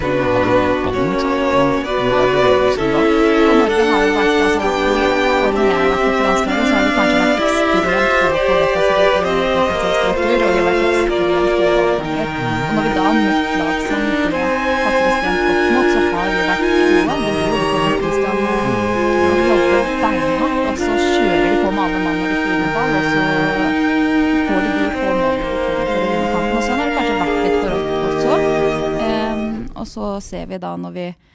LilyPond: <<
  \new Staff \with { instrumentName = "violin" } { \time 4/4 \tempo 4 = 65 b'4 cis''4 d''4 e''4 | fis''4 g''4 e''4 f''4 | e''4 d''4 dis''4 f''4 | d''4 g''2~ g''8 gis''8~ |
gis''4. g''8 gis''8 ais''4 gis''8~ | gis''2~ gis''8 f''4 g''8~ | g''1 | f''2 dis''2 | }
  \new Staff \with { instrumentName = "violin" } { \time 4/4 fis'2 b'4 a'4~ | a'4 g'2 d''4~ | d''8 c''4 b'8 c''2 | ais'2.~ ais'8 c''8~ |
c''8 ais'2 dis''8 cis''8 c''8~ | c''2~ c''8 ais'4.~ | ais'2. c''4~ | c''4 ais'8 gis'8 g'2 | }
  \new Staff \with { instrumentName = "viola" } { \time 4/4 d'4 cis'4 fis'4 e'4 | d'2~ d'8 c'4 b8 | g'2. f'4~ | f'4 dis'2.~ |
dis'8 f'4 dis'8 f'8 g'4.~ | g'8 f'4 dis'4 f'4 dis'8~ | dis'1~ | dis'4 d'4 ais2 | }
  \new Staff \with { instrumentName = "cello" } { \time 4/4 b4 ais4 b4 cis'4 | d'4 b4 c'4 d'4 | e'8 f'8 g'4 c'8 ais8 a4 | ais4 dis4 dis'4 d'8 c'8~ |
c'8 d'4 dis'4 dis4 gis8~ | gis4 ais8 c'4 d'4 dis'8~ | dis'8 dis4 dis'4 d'8 c'8 ais8 | gis4 ais4 dis2 | }
>>